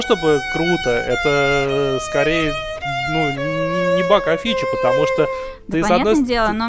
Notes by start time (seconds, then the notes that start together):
0.00 F#5
1.10 F5
1.68 D#5
2.80 F5
3.37 C#5
4.45 C5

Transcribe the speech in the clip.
чтобы круто, это скорее ну, не, не баг, а фича, потому что Да, ты, с одной, дело, ты- но